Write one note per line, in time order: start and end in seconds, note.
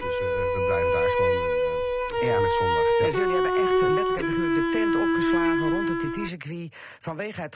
0.00 2.11 B4
2.11 3.13 A#4
3.13 4.19 F#4
4.21 6.29 E4